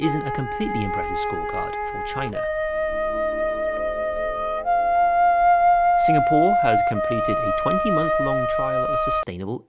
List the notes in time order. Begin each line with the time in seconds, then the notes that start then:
0.00 G#4
2.32 D#5
4.63 F5
6.93 D#5